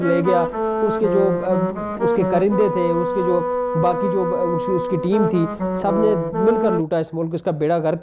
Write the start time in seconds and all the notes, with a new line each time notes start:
0.00 C#4
0.23 B3
0.52 A3
1.01 F3
1.48 F#3
1.74 G#3
1.98 A#3
2.19 F#3
2.49 B3
5.11 A3
5.31 G#3
5.58 F#3
5.83 E3
6.32 A3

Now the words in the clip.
لے گیا۔ اس کے جو، اس کے کرندے تھے، اس کے جو باقی جو، اس کی ٹیم تھی، سب نے مل کر لوٹا اس ملک، اس کا بیڑا غرق